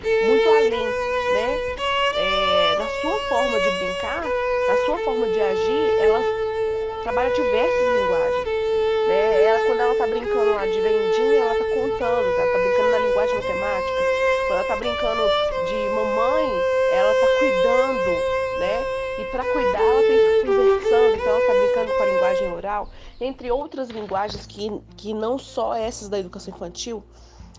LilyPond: \new Staff \with { instrumentName = "violin" } { \time 4/4 \tempo 4 = 85 a'4 b'4. cis''8 d''4 | cis''2 b'4 a'4~ | a'2 b'2 | a'2~ a'8 gis'8 a'4~ |
a'4 b'2 c''4~ | c''4 d''4 c''2~ | c''2.~ c''8 b'8 | a'4 g'8 a'8 b'4 c''4 | }